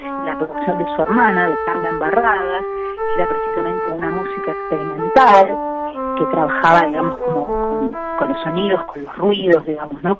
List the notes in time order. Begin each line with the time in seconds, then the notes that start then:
0.00 C#4
0.52 D4
1.05 A4
2.03 G4
2.96 A4
4.00 G4
4.97 A4
5.46 D4
5.93 C4
6.68 D4
6.92 C4
7.18 B3
7.46 A3
7.92 E4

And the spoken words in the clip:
en la producción de su hermana, de Tanga Embarradas, que era precisamente una música experimental, que trabajaba, digamos, como con, los sonidos, con los ruidos, digamos, ¿no?